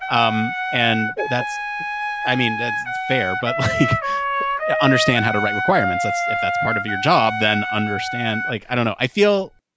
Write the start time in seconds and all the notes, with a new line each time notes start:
0.00 F#5
1.17 G#5
2.85 F#5
3.45 E5
4.01 C#5
4.58 D#5
5.14 F#5
5.74 F5
6.86 F#5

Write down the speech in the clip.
Um, and that's, I mean, that's fair, but like, understand how to write requirements. That's if that's part of your job, then understand. Like, I don't know. I feel,